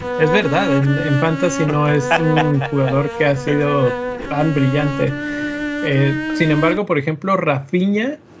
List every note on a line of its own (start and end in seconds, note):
0.01 0.42 B3
0.42 0.84 C#4
0.85 1.27 D4
1.27 1.69 C#4
1.70 2.55 B3
2.55 3.34 A#3
3.34 4.19 B3
4.25 5.08 C#4
5.08 5.92 D4
5.93 6.77 D#4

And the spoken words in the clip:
es verdad, en, en, Fantasy no es un jugador que ha sido tan brillante. Eh, sin embargo, por ejemplo, Rafinha